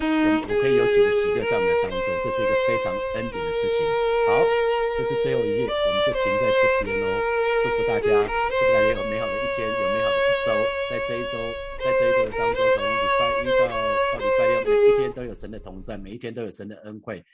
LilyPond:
\new Staff \with { instrumentName = "violin" } { \time 4/4 \tempo 4 = 127 dis'4 gis'2 ais'4 | c''2. ais'4~ | ais'1 | d''4 c''4. ais'4.~ |
ais'4 gis'8 ais'8 c''4 cis''4~ | cis''1~ | cis''4 c''4 ais'8 c''8 cis''4~ | cis''8 c''8 cis''4 c''4 gis'4 | }